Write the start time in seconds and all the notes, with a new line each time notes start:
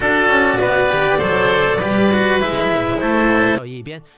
0.00 D4 F#4 A4 D5
0.28 C#4
0.60 B3 B4
0.89 G4
1.18 F#3 A4 C5
1.77 G3 G4 B4
2.12 F#4
2.40 G#3 E4 E5
2.98 A3 A4 C5